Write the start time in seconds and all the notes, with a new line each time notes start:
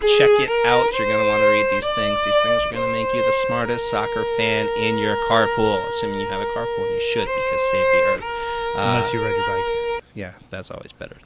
0.01 G#4
0.47 A#4
0.91 C5
1.82 D5
2.74 C5
3.63 A#4
7.26 C5
8.20 A#4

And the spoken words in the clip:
Check it out. You're going to want to read these things. These things are going to make you the smartest soccer fan in your carpool, assuming you have a carpool, and you should because save the earth. Uh, Unless you ride your bike. yeah, that's always better.